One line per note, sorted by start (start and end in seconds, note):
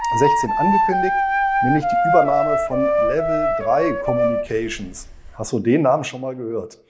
0.00 0.45 A#5
0.46 0.91 A5
0.91 1.80 G5
1.81 2.24 F5
2.24 2.69 E5
2.70 3.15 D5
3.16 3.60 E5
3.60 4.04 C#5
4.04 4.49 D5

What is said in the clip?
angekündigt, nämlich die Übernahme von Level 3 Communications. Hast du den Namen schon mal gehört?